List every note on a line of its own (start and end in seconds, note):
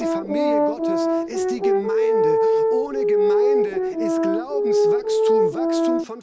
0.00 0.26 E4
0.28 0.77 D4
0.77 1.29 E4
1.33 1.59 F#4
1.60 1.83 G4
1.83 2.88 A4
2.91 3.70 G#4
3.71 3.92 F#4
3.92 4.45 E4
4.49 5.02 G#4
5.03 5.52 A4
5.52 6.04 E4